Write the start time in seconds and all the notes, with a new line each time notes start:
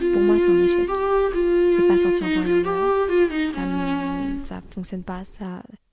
0.00 F4
0.87 G4
1.34 F4
2.21 D#4
2.46 F4
2.64 G4
3.08 F4
3.30 D#4
3.54 C#4